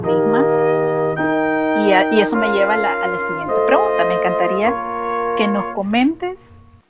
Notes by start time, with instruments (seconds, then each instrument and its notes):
0.00 tuba D#3, trombone A#3, horn G4, trumpet D#5
1.16 trombone D#4, tuba D#4, horn A#4, trumpet G5
2.31 tuba C#4, trombone F4, trumpet F5
3.46 tuba A3, horn C5, trumpet D#5
4.63 tuba A#3, horn A#4, trumpet C#5